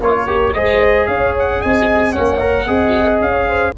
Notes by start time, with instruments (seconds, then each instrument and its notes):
0.00 tuba A#3, trombone F4, horn A#4, trumpet C#5
0.26 trombone G4
0.53 tuba G#3, trombone G#4, horn C5, trumpet D#5
1.06 tuba C#4, horn C#5, trumpet F5
1.38 trumpet F#5
1.61 tuba C4, horn D#5, trumpet G#5
2.12 tuba A#3, trombone C#4, horn C#5, trumpet F#5
2.39 trombone A#4
2.66 tuba C4, trombone G#4, horn D#5
3.20 tuba C#4, trumpet F5
3.31 horn C#5
3.48 horn C5